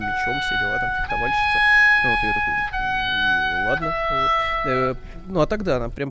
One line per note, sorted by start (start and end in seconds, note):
0.00 1.08 F#5
1.08 2.72 G#5
2.72 3.81 F#5
3.81 4.91 E5